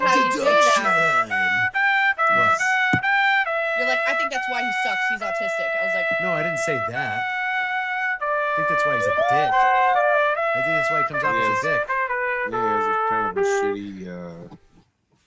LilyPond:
\new Staff \with { instrumentName = "trumpet" } { \time 4/4 \tempo 4 = 139 c''4 d''4 e''4 fis''4 | g''4 e''4 fis''4 g''4 | e''2 fis''2 | e''1 |
fis''2. d''4~ | d''2 c''4 d''4 | e''4.~ e''16 d''16 c''4 d''8 c''8 | b'4 a'2 g'4 | }